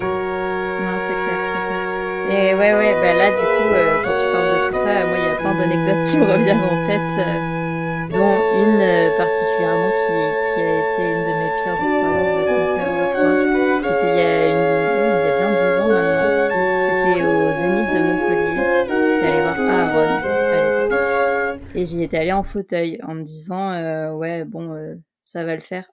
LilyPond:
<<
  \new Staff \with { instrumentName = "trumpet" } { \time 4/4 \tempo 4 = 89 cis''1 | dis''4 e''4 fis''4 dis''4 | gis''1 | a''1~ |
a''2~ a''8 gis''4 fis''8~ | fis''8 f''2. fis''8~ | fis''8 a''4 gis''2~ gis''8 | fis''2. f''4 | }
  \new Staff \with { instrumentName = "violin" } { \time 4/4 ais'1 | b'2 cis''4 b'4~ | b'1 | cis''1~ |
cis''4. d''4. cis''4 | b'8 cis''2.~ cis''8~ | cis''2.~ cis''8 c''8 | ais'4 gis'8 ais'8 c''4 cis''4 | }
  \new Staff \with { instrumentName = "horn" } { \time 4/4 fis'1~ | fis'4 gis'4 fis'2 | e'1~ | e'1~ |
e'4. fis'4. f'8 fis'8~ | fis'8 gis'2. cis'8~ | cis'8 fis'4 gis'8 f'8 fis'8 gis'8 f'8 | fis'8 f'8 dis'4 gis'2 | }
  \new Staff \with { instrumentName = "tuba" } { \time 4/4 fis1 | b4 ais8 gis8 ais4 b4 | e1 | a1~ |
a4. d'8 cis'8 b8 cis'8 d'8~ | d'8 cis'2. a8 | gis8 fis4 cis'4 dis'8 f'8 cis'8 | dis'8 cis'8 c'8 ais8 gis4 cis'4 | }
>>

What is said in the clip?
non, c'est clair, c'est clair. Et ouais, ouais, bah là, du coup, euh, quand tu parles de tout ça, moi, il y a plein d'anecdotes qui me reviennent en tête, euh, dont une euh, particulièrement qui, qui a été une de mes pires expériences de concert, je crois. C'était il y a une, oh, il y a bien dix ans maintenant. C'était au Zénith de Montpellier. J'étais allée voir Aaron à l'époque. Et j'y étais allée en fauteuil en me disant, ouais, bon, ça va le faire.